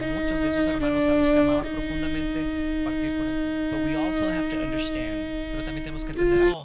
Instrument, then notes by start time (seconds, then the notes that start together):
viola
0.00 D#4
0.80 D4
1.63 D#4
6.16 F4